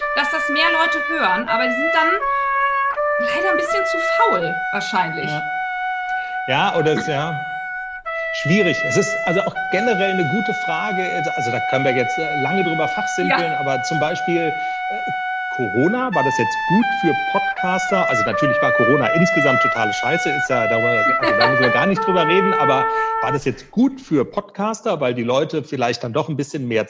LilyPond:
\new Staff \with { instrumentName = "trumpet" } { \time 4/4 \tempo 4 = 82 d''2 e''4 cis''4 | d''4 e''4 fis''2~ | fis''2. e''4~ | e''4 fis''2.~ |
fis''1~ | fis''2 a''4 g''4 | fis''8 e''8 d''4 e''4 fis''4 | e''4 d''4 a'2 | }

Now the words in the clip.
dass das mehr Leute hören. Aber die sind dann leider ein bisschen zu faul, wahrscheinlich. Ja, ja oder es, ja, Schwierig. Es ist also auch generell eine gute Frage. Also da können wir jetzt äh, lange drüber fachsimpeln, ja. aber zum Beispiel äh, Corona, war das jetzt gut für Podcaster? Also natürlich war Corona insgesamt totale Scheiße, ist ja darüber, also da müssen wir gar nicht drüber reden, aber war das jetzt gut für Podcaster, weil die Leute vielleicht dann doch ein bisschen mehr